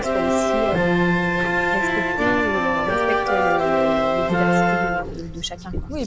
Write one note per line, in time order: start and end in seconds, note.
0.00 0.71 C4
0.00 0.74 G4
0.00 2.17 C5
0.00 0.74 E5
0.72 1.44 F3
0.72 2.86 F4
0.72 2.88 A5
1.45 1.79 F4
1.79 2.15 E4
2.16 2.52 D4
2.16 3.59 D5
2.52 2.88 C4
2.86 3.24 A#3
2.86 4.29 G4
2.86 3.24 G5
3.24 3.59 B3
3.24 3.58 F5
3.58 4.28 C4
3.58 5.02 C5
3.58 4.30 E5
4.28 5.00 F3
4.28 5.00 A4
4.28 5.04 F5